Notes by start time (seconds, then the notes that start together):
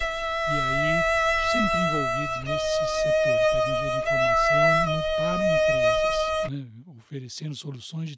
0.00 E5
2.45 D#5
4.05 E5
4.86 D#5